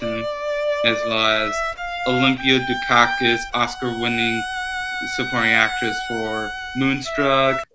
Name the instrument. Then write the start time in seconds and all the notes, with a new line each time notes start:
violin
0.00 D5
1.17 E5
1.76 F5
2.37 G5
3.51 F#5
7.05 E5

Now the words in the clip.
him, as well as Olympia Dukakis, Oscar-winning supporting actress for Moonstruck,